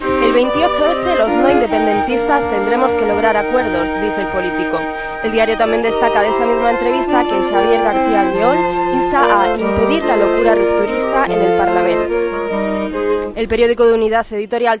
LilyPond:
<<
  \new Staff \with { instrumentName = "flute" } { \time 4/4 \tempo 4 = 144 c''4 d''4 dis''4 f''4 | g''4 f''2. | g''1~ | g''4. gis''8 ais''2 |
a''2 g''2 | a''2 f''4 dis''4~ | dis''4 d''4 dis''4 f''4~ | f''8 dis''8 cis''4 dis''4 c''4 | }
  \new Staff \with { instrumentName = "violin" } { \time 4/4 g'4 d''4. c''8 ais'8 gis'8 | ais'1~ | ais'1~ | ais'4 dis''8 d''8 dis''4 c''4~ |
c''4 d''2 c''4~ | c''2 d''8 c''8 ais'4 | c''4~ c''16 ais'4.~ ais'16 a'4 | c''4 ais'2 gis'4 | }
  \new Staff \with { instrumentName = "viola" } { \time 4/4 dis'4 g'2 f'4 | dis'4 d'2. | dis'1~ | dis'4. f'8 g'2 |
f'2. e'4 | f'2. g'4 | f'2 dis'8 g'8 f'4~ | f'2 dis'2 | }
  \new Staff \with { instrumentName = "bassoon" } { \time 4/4 c'4 b4 c'4 d'4 | dis'4 ais2. | dis'1~ | dis'2 dis4 e'4 |
f'8 e'8 d'8 c'8 ais4 c'4 | f2 ais8 a8 g4 | a4 ais4 c'4 f4 | a4 ais8 gis8 g4 gis4 | }
>>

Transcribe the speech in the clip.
El 28S, los no independentistas tendremos que lograr acuerdos, dice el político. El diario también destaca de esa misma entrevista que Xavier García Albiol insta a impedir la locura rupturista en el Parlamento. El periódico de Unidad Editorial